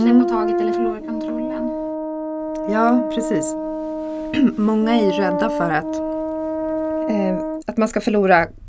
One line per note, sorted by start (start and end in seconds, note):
0.00 0.95 F4
0.98 4.79 D#4
4.80 5.73 D4
5.73 7.62 D#4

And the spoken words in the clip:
släppa taget eller förlora kontrollen? Ja, precis. Många är rädda för att, eh, att man ska förlora